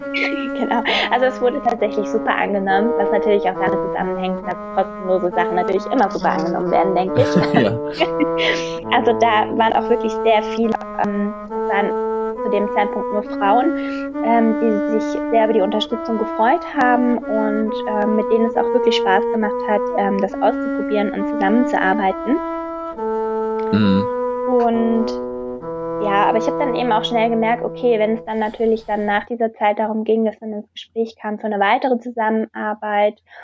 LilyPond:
\new Staff \with { instrumentName = "bassoon" } { \time 4/4 \tempo 4 = 68 cis'4 gis4 cis4 dis4 | e8 fis8 gis4 a8 gis8 fis8 e8 | d4 e4 a,4 a4 | gis4 a4 b4 cis'4 |
d'2 e'4 d'8 cis'8 | b4 ais4 b4 cis'4 | d'4 e'4 a4 b4 | b,4 e2. | }